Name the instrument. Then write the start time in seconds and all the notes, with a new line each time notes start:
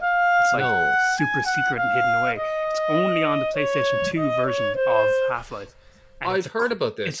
clarinet
0.00 F5
0.58 F#5
1.17 G#5
1.45 F#5
1.75 F5
2.35 D#5
3.54 C#5
4.16 D#5
4.45 C#5
4.75 C5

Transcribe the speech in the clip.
It's like No. super secret and hidden away. It's only on the PlayStation 2 version of Half Life. I've heard about this.